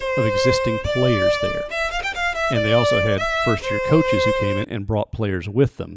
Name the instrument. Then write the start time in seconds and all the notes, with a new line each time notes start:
violin
0.00 C5
0.84 D5
1.70 E5
1.91 F5
2.03 G5
2.14 F5
2.34 E5
2.54 D5
3.17 E5
3.62 C5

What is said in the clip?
of existing players there. And they also had first year coaches who came in and brought players with them.